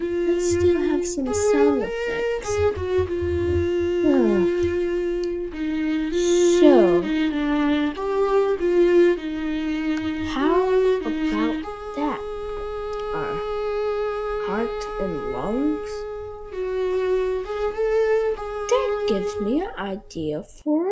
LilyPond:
\new Staff \with { instrumentName = "viola" } { \time 4/4 \tempo 4 = 98 f'2 gis'4 ais'4 | gis'8 fis'8 f'2.~ | f'4 dis'4 f'4. dis'8 | d'4 g'4 f'4 dis'4~ |
dis'4 fis'4 dis'4 gis'4~ | gis'1~ | gis'2. fis'4~ | fis'8 gis'8 a'4 gis'2 | }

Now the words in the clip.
I still have some sound effects. Ah. So, how about that? Our heart and lungs? That gives me an idea for